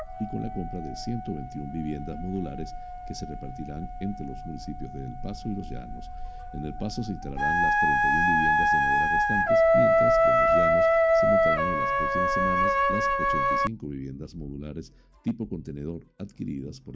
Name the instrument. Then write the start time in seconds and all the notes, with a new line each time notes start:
flute
0.00 F#5
7.36 G#5
9.46 E5
11.56 C#5